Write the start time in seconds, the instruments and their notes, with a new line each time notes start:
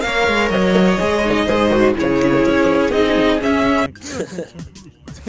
0.00 cello A#3, viola A#4, violin C#5 F5
0.27 cello G#3
0.49 cello F#3, violin D#5
0.98 cello G#3, viola G#4
1.24 viola D#4
1.45 cello G#2, viola G#4, violin C5
1.70 viola F#4
1.95 cello C#3, viola E4, violin G#4 C#5
2.44 cello C#4
2.91 cello C4, viola D#4, violin D#5
3.39 viola C#4, cello C#4, violin E5